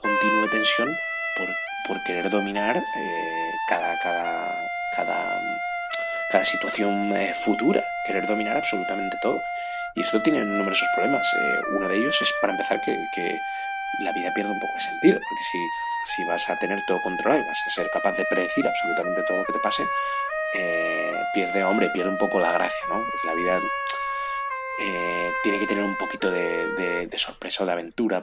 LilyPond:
\new Staff \with { instrumentName = "trumpet" } { \time 4/4 \tempo 4 = 71 c''8 d''8 e''4 g''4 a''4~ | a''8 g''8 f''2 e''4 | f''2.~ f''8. e''16~ | e''8. f''4 d''4 g''4~ g''16~ |
g''2 ais''4 gis''4~ | gis''4 dis''4 f''8 dis''8 cis''4 | dis''4 f''4 dis''4 cis''4~ | cis''4 c''2 ais'4 | }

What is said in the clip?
continuo de tensión por, por querer dominar eh, cada, cada, cada cada situación eh, futura, querer dominar absolutamente todo. Y esto tiene numerosos problemas. Eh, uno de ellos es, para empezar, que, que, la vida pierde un poco de sentido, porque si, si vas a tener todo controlado y vas a ser capaz de predecir absolutamente todo lo que te pase, eh, pierde, hombre, pierde un poco la gracia, ¿no? Porque la vida tiene que tener un poquito de, de, de, sorpresa o de aventura